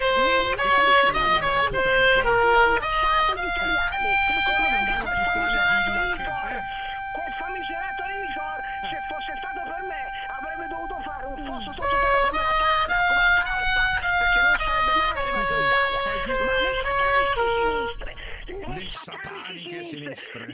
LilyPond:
\new Staff \with { instrumentName = "oboe" } { \time 4/4 \tempo 4 = 107 c''4 cis''4 dis''8 cis''8 c''4 | ais'4 dis''4 f''4 g''4~ | g''4 f''2 g''4~ | g''1~ |
g''1~ | g''4 cis''4 dis''4 f''4 | fis''4 f''4 dis''4 cis''4~ | cis''4 c''4 cis''4 ais'4 | }